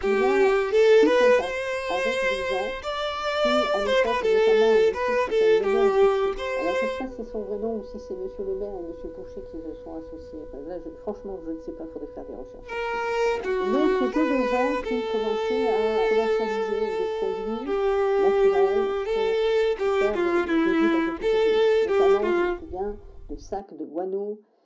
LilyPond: \new Staff \with { instrumentName = "violin" } { \time 4/4 \tempo 4 = 85 g'4 a'8 b'8 c''2 | d''4. c''16 b'16 a'4 b'8 a'8 | g'4 c''4 b'2~ | b'1~ |
b'2 ais'4 fis'4 | b'4 a'2.~ | a'4 g'2 a'4 | g'8 f'8 e'4 a'4 g'8 f'8 | }